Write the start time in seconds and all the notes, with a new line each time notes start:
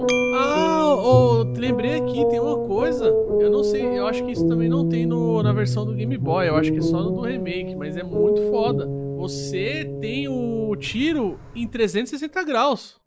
0.00 B3
0.53 F#3
1.11 B2
1.65 B3
2.16 A#3
2.77 B3
2.99 A3
3.28 G#3
3.79 B3
4.35 E3
5.41 B2
6.22 C#3
6.52 D#3
6.80 E3
7.02 F#3
8.13 G#3
8.66 C#3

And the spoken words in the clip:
mano. Ah, te lembrei aqui, tem uma coisa. Eu não sei, eu acho que isso também não tem no, na versão do Game Boy. Eu acho que é só no do remake, mas é muito foda. Você tem o tiro em 360 graus.